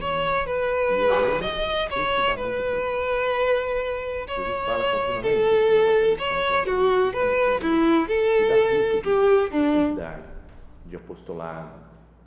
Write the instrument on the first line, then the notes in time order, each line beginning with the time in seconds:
violin
0.00 C#5
0.46 B4
1.41 D#5
1.90 C#5
2.36 B4
4.27 C#5
5.22 A4
6.18 C#5
6.66 F#4
7.13 B4
7.62 E4
8.08 A4
9.03 G4
9.50 D4